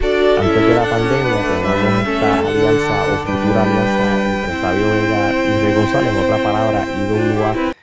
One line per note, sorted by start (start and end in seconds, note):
0.00 0.42 D4
0.00 0.40 F#4
0.00 1.23 A4
0.00 0.41 D5
0.41 0.80 C#4
0.41 0.80 E4
0.41 0.81 E5
0.80 2.02 D4
0.80 0.99 D4
0.80 1.63 F#5
0.99 1.19 C#4
1.22 1.41 B3
1.22 2.04 B4
1.41 1.62 A3
1.63 2.05 G3
1.63 2.44 E5
2.04 2.44 A3
2.04 2.44 C#4
2.04 3.25 A4
2.44 3.25 D3
2.44 4.48 D4
2.44 3.25 F#5
3.25 4.48 G3
3.25 4.47 B4
3.25 7.73 G5
4.48 7.14 C4
4.48 7.13 E4
4.48 7.54 C5
7.13 7.37 D4
7.13 7.33 F4
7.35 7.54 E4
7.35 7.53 G4
7.53 7.73 C4
7.53 7.73 E4
7.53 7.73 B4